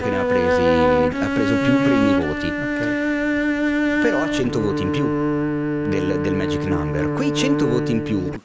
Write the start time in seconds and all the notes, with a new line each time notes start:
0.00 B3
1.12 C#4
2.21 D4
4.44 D3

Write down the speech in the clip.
che ne ha presi ha preso più primi voti, Ok. però ha 100 voti in più del, del Magic Number. Quei 100 voti in più